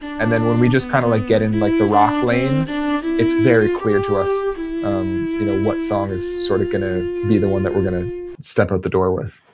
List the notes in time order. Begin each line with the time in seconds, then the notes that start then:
0.01 D4
0.77 B3
1.53 E4
1.92 D4
2.27 C4
2.67 D4
3.02 E4
3.59 F4
3.79 G4
4.56 E4
6.09 F4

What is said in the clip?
And then when we just kind of like get in like the rock lane, it's very clear to us, um, you know, what song is sort of going to be the one that we're going to step out the door with.